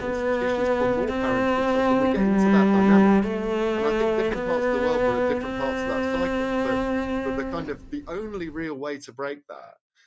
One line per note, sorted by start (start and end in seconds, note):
0.00 1.08 B3
1.08 2.16 C4
2.16 3.22 G3
3.22 4.31 A3
4.33 5.41 B3
5.41 7.59 C4